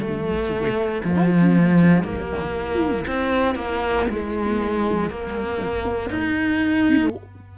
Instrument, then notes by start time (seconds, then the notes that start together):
cello
0.00 A3
1.04 F3
2.03 A#3
3.06 C4
3.55 A#3
4.09 G#3
5.09 A#3
6.09 D#4